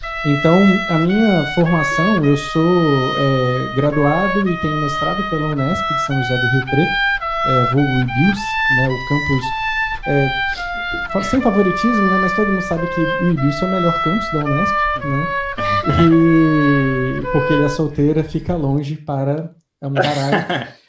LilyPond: \new Staff \with { instrumentName = "oboe" } { \time 4/4 \tempo 4 = 108 e''2 fis''4 cis''4 | dis''2. cis''4 | dis''2 e''4 fis''4 | g''4 e''4 fis''8 g''8 a''4 |
b''4 a''4 g''4 f''4 | e''8 d''2~ d''8 c''4 | e''2 d''4 cis''4 | d''8 e''8 cis''2 b'4 | }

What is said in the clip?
Então, a minha formação, eu sou é, graduado e tenho mestrado pela Unesp de São José do Rio Preto, é, vulgo Ibilce, né? O campus é, sem favoritismo, né? Mas todo mundo sabe que o Ibilce é o melhor campus da Unesp, né? E porque ele é solteira, fica longe para um baralho.